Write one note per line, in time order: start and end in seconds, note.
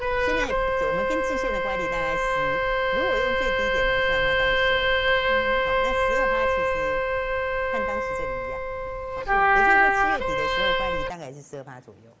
0.00 0.46 B4
0.48 9.25 C5
9.26 10.18 G4
10.19 11.10 C5